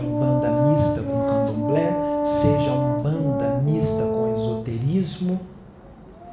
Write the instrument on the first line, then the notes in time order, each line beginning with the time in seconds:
horn
0.00 D4
1.00 C#4
1.51 D4
3.12 C#4
3.62 A3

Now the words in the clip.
umbanda mista com candomblé, seja umbanda mista com esoterismo,